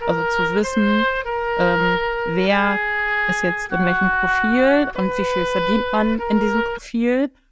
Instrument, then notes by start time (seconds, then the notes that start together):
oboe
0.00 A#4
0.62 C5
1.24 A#4
2.50 G#4
3.69 F#4
4.94 B4
6.18 A#4